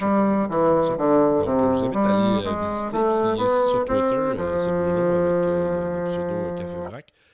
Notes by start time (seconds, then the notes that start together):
0.00 G3
0.49 E3
0.97 D3
1.45 C3
1.93 G3
2.44 G#3
2.92 A3
3.37 B3
3.87 C4
4.36 F3